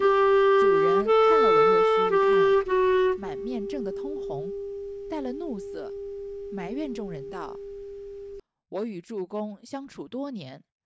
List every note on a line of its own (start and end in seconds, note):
0.00 1.05 G4
1.05 2.10 A4
2.10 2.63 G4
2.66 3.14 F#4
3.14 8.40 G4